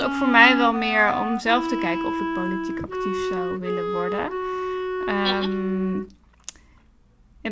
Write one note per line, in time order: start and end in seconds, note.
0.00 0.71 C#4
0.71 1.42 B3
1.44 2.87 E4
2.87 3.58 F#4
3.61 4.26 G#4
4.26 6.05 F#4